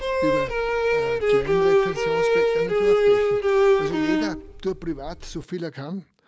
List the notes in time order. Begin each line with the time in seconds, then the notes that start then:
0.00 C5
0.49 A#4
1.20 G#4
1.46 G4
1.95 A#4
2.68 G#4
3.41 G4
3.91 D#4